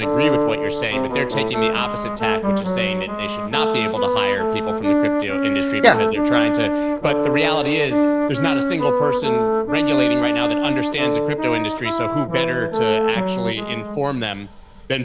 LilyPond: \new Staff \with { instrumentName = "bassoon" } { \time 4/4 \tempo 4 = 137 d2 c8 b,8 a,8 a8 | gis4 a8 g8 fis4 gis4 | a4 b4 a4 d'4 | cis'4. a8 d'2 |
d2 d'4 cis'4 | b4 a4 d'2~ | d'4 d4 dis'4 e'4 | e4 a4 fis4 gis4 | }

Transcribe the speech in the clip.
agree with what you're saying, but they're taking the opposite tack, which is saying that they should not be able to hire people from the crypto industry yeah. because they're trying to. But the reality is, there's not a single person regulating right now that understands the crypto industry. So who better to actually inform them than